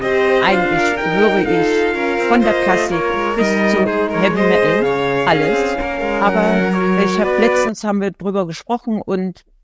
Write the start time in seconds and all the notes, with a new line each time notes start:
0.00 C4 G4 C5 D#5
0.46 D4 F4 F5
0.76 A#4
0.96 D#4 G5
1.44 F4 A4 F5
1.94 C#4 A#4
2.18 C4
2.39 A#3 C5 D#5
2.66 A3
2.89 A#3 A#4 C#5
3.14 G#3
3.36 G3 D#4 D#5
3.85 G#3 G#4 C5
4.09 A#4 C#5
4.33 G#4 C5 D#5
4.79 C#3 C#5 F5
5.30 C#4 G#4
5.51 C4
5.78 A#3 A#4
6.01 G#3
6.25 F#3 F#5
6.72 F#4 C#5
7.21 B3 B4 D5